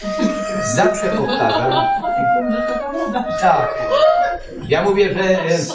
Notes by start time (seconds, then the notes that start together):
0.00 D#5
1.20 G#5
1.61 G5
2.02 F5
2.41 D#5
2.79 C#5
3.22 D#5
4.01 F5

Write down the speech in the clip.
Zawsze powtarzam. Tak. Ja mówię, że e,